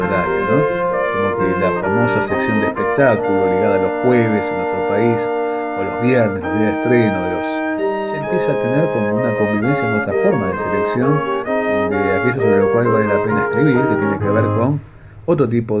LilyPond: <<
  \new Staff \with { instrumentName = "trumpet" } { \time 4/4 \tempo 4 = 131 c''2 d''4 c''4 | ais'4 dis''4 d''8 dis''8 f''4~ | f''1~ | f''2 g''2~ |
g''4 ais''4 gis''2 | dis''4 f''4 dis''8 cis''8 c''4 | cis''4 dis''4 f''4 dis''8 cis''8 | c''4 ais'2 gis'4 | }
  \new Staff \with { instrumentName = "horn" } { \time 4/4 a'8 ais'8 c''4. ais'4 a'8 | ais'4 g'8 a'8 ais'2~ | ais'1~ | ais'1~ |
ais'2 c''2~ | c''4 gis'4 ais'4 gis'4~ | gis'8 g'8 gis'2 ais'4~ | ais'8 gis'4. g'4 dis'4 | }
  \new Staff \with { instrumentName = "trombone" } { \time 4/4 f'2.~ f'8. dis'16 | d'4 dis'4 f'8 dis'8 d'4~ | d'1~ | d'2 dis'2~ |
dis'1~ | dis'4 cis'4 ais4 dis'4 | cis'4 dis'4 cis'4 ais4 | c'8 dis'8 f'8 ais8 dis'8 cis'8 c'4 | }
  \new Staff \with { instrumentName = "tuba" } { \time 4/4 f8 g8 a8 f8 ais4 f4 | g4 c'4 ais2~ | ais1~ | ais2 dis'2~ |
dis'4 g4 gis2~ | gis4 cis'4 g4 gis4 | ais4 c'4 cis'4 g4 | gis4 cis4 dis4 gis,4 | }
>>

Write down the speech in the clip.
del año, ¿no? Como que la famosa sección de espectáculo ligada a los jueves en nuestro país, o a los viernes, los días de estreno, de los se empieza a tener como una convivencia en otra forma de selección de aquello sobre lo cual vale la pena escribir, que tiene que ver con otro tipo